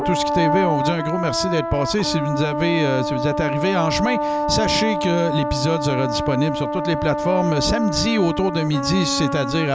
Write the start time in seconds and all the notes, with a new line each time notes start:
0.00 D4
0.96 E4
2.01 D4
8.71 C#4